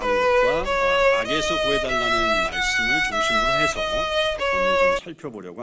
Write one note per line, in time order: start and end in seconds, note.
0.01 0.63 B4
0.64 1.24 C#5
1.24 1.87 D#5
1.88 2.51 E5
2.52 3.11 F#5
3.11 3.74 E5
3.75 4.38 D#5
4.39 4.99 C#5